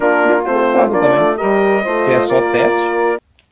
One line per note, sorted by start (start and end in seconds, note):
0.00 0.45 A#3
0.00 0.43 D4
0.00 1.37 F4
0.00 0.45 A#4
0.45 0.91 A3
0.45 0.90 C4
0.45 0.91 C5
0.90 1.14 A#3
0.90 1.36 D4
0.90 1.37 D5
1.15 1.38 A3
1.36 1.86 G3
1.36 1.82 G4
1.36 1.83 A#4
1.36 2.29 D#5
1.83 2.28 A3
1.83 3.19 F4
1.83 2.28 C5
2.28 3.19 A#3
2.28 3.19 A#4
2.28 3.19 D5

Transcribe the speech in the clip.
Podia ser testado também. Se é só teste.